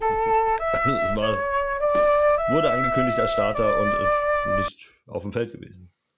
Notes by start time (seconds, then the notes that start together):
0.00 A4
0.59 E5
1.21 C#5
1.79 D5
2.37 E5
3.54 D5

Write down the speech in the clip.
also es war, wurde angekündigt als Starter und ist nicht auf dem Feld gewesen.